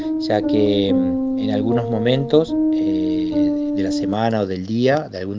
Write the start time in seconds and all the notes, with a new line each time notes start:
0.00 D#4
0.42 D4
0.87 C4
1.68 A#3
2.48 D#4
3.31 D4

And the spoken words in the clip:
ya que mm, en algunos momentos eh, de la semana o del día, de algún